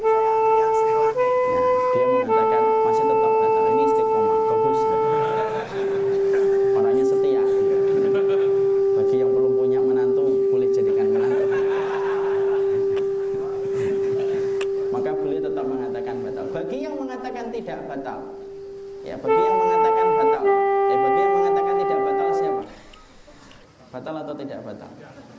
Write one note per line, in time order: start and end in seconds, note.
0.00 1.13 A4
1.14 2.24 B4
2.24 5.64 A4
5.68 19.24 G4
19.24 20.37 A4
20.38 22.64 G4